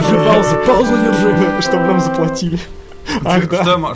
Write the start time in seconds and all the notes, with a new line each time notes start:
0.00 D3 F#4 A4 D5
0.81 G3 D4 G4 B4
1.61 E3 C4 C5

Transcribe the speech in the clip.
Держи паузу, паузу держи. чтобы нам заплатили. Ах, Что, да.